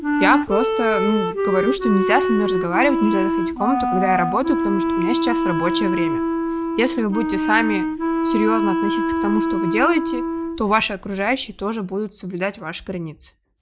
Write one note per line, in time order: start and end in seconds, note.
0.00 0.44 D4
0.47 1.34 A4
1.34 1.77 G4
1.77 2.66 F#4
2.69 3.54 E4
3.54 4.40 B3
4.40 7.05 E4
7.09 7.96 D#4
7.96 10.61 E4